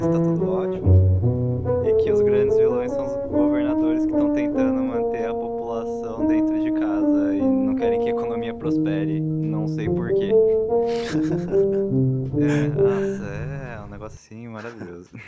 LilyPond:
\new Staff \with { instrumentName = "tuba" } { \time 4/4 \tempo 4 = 146 e4 fis4 fis,4 b,4 | b8 a8 gis4 a8 b8 cis'4 | d'4 dis'4 d'4 c'4 | ais2. dis'4~ |
dis'4 d'4 c'4 ais4~ | ais4 dis2. | f8 g8 a4 ais4 dis8 f8 | g4 c4 d4 g4 | }